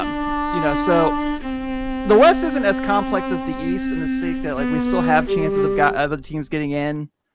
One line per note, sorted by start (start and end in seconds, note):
0.00 1.40 D4
1.42 4.56 C4
4.56 5.26 B3
5.27 5.97 G3